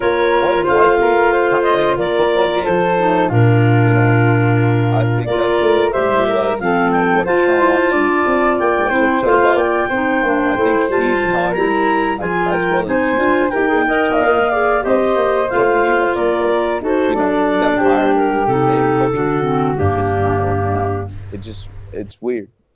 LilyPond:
<<
  \new Staff \with { instrumentName = "clarinet" } { \time 4/4 \tempo 4 = 91 cis''4 f''4. dis''8 d''4 | c''4 ais'2. | d''4 e''4 f''8 g''8 a''4~ | a''4 g''4 f''8 g''4.~ |
g''8 a''4 ais''4 gis''8 g''8 gis''8~ | gis''8 g''4 f''4 dis''4 f''8~ | f''8 d''4 c''8 d''4 c''8 ais'8 | a'2 g'2 | }
  \new Staff \with { instrumentName = "flute" } { \time 4/4 ais'4 c''8 ais'8 c''4 ais'4 | a'4 f'2. | ais'4 c''8 ais'8 a'4 c''4 | d''4. c''4 d''8 c''4~ |
c''4. ais'4 gis'8 ais'8 c''8~ | c''8 ais'8 dis''4 d''8 c''4.~ | c''8 ais'4 a'4. g'4~ | g'4 fis'4 d'2 | }
  \new Staff \with { instrumentName = "clarinet" } { \time 4/4 f'1~ | f'8 dis'8 d'2. | f'4 g'4 c'4 f'4~ | f'4. e'8 f'4 dis'8 d'8 |
e'8 f'4 e'4 f'4 dis'8 | f'8 g'16 gis'16 ais'4 gis'8 g'4 f'8~ | f'4. fis'8 d'2 | dis'4 d'8 c'8 ais2 | }
  \new Staff \with { instrumentName = "tuba" } { \time 4/4 ais4 a2 ais4 | f4 ais,2. | ais8 a8 g4 f4 f'8 e'8 | d'8 c'8 ais8 c'8 a8 ais8 c'8 ais8 |
a8 g8 f8 g4 f4 c'8 | d'8 dis'4 ais4 c'8 ais8 a8~ | a8 ais4 dis'8 fis4 g4 | c4 d4 g,2 | }
>>